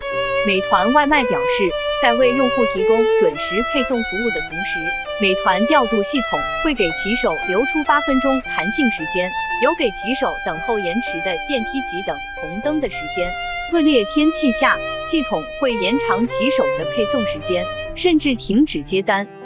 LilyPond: \new Staff \with { instrumentName = "violin" } { \time 4/4 \tempo 4 = 107 cis''4 d''4 b'4 d''4 | cis''4 a'4 e''4 fis''4 | g''4 d''2 e''4 | fis''4 g''4 e''4 g''4 |
a''4. g''2~ g''8~ | g''2. f''4~ | f''8 dis''2.~ dis''8 | ais'4 c''4 d''4 dis''4 | }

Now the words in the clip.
美团外卖表示，在为用户提供准时配送服务的同时，美团调度系统会给骑手留出八分钟弹性时间，留给骑手等候延迟的电梯及等红灯的时间。恶劣天气下，系统会延长骑手的配送时间。甚至停止接单，